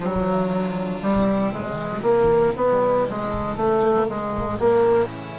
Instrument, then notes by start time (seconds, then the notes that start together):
bassoon
0.00 F#3
1.02 G3
1.52 G#3
2.02 A#3
2.56 B3
3.10 G#3
3.56 A3
4.08 G#3
4.59 A#3